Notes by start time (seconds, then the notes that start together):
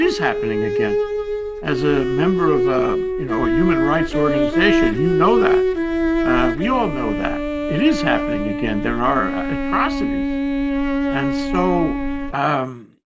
0.00 G#4
1.65 F#4
3.28 E4
4.11 D4
4.52 E4
4.94 F#4
5.75 E4
6.59 D4
9.02 C#4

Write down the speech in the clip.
is happening again. As a member of a you know a human rights organization, you know that. Uh, we all know that it is happening again. There are uh, atrocities, and so um,